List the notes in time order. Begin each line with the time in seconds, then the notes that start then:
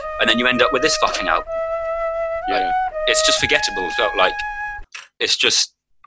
0.00 D#5
1.45 E5
2.41 F#5
2.91 D#5
3.36 G#5